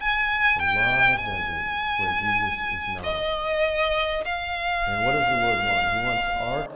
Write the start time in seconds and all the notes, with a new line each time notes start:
0.00 G#5
0.59 G5
1.17 G#5
3.02 D#5
4.25 F5